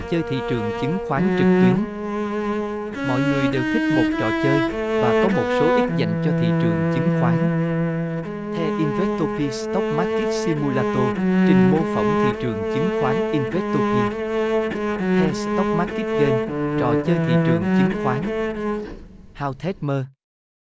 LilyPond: \new Staff \with { instrumentName = "cello" } { \time 4/4 \tempo 4 = 102 ais2 fis4 gis4~ | gis4 cis'4 dis'4 e'4 | a4 b4 e2~ | e2 gis2 |
a2 gis4 fis4 | gis4 a2 gis4 | a4 gis8 fis8 gis4 a4 | d4 e4 fis8 gis8 a8 gis8 | }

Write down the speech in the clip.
chơi thị trường chứng khoán trực tuyến. Mọi người đều thích một trò chơi, và có một số ít dành cho thị trường chứng khoán. The Investopi Stock Market Simulator, trình mô phỏng thị trường chứng khoán Investopi. The Stock Market Game, trò chơi thị trường chứng khoán. How Mơ